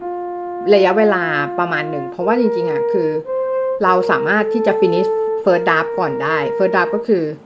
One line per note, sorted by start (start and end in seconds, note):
0.00 2.18 F4
2.20 3.25 A#4
3.25 3.79 C5
3.83 4.35 A#4
4.35 5.43 A4
5.43 7.07 A#4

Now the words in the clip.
ระยะเวลาประมาณหนึ่ง เพราะว่าจริงๆอะคือ เราสามารถที่จะ finish first draft ก่อนได้ first draft ก็คือ